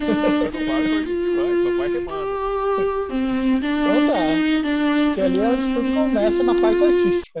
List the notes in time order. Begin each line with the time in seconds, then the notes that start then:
0.00 D4
0.53 D#4
1.05 F4
2.09 G4
3.09 C4
3.61 D4
4.14 D#4
4.63 D4
5.18 C4
6.19 F4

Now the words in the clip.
tá tocando o barco, a gente vai, só vai remando. Então tá. Porque ali é onde tudo começa na parte artística,